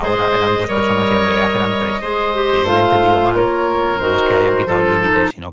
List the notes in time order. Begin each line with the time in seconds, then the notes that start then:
0.00 G#3 G#4 C5 D#5
0.67 G3 A#4 C#5
2.01 G#3 G#4 C5
2.34 G4
2.63 A3 F4 F5
3.33 A#3 A#4 C#5
3.98 D#3 F#4 C5
4.65 F3 F4 A4
5.01 D#4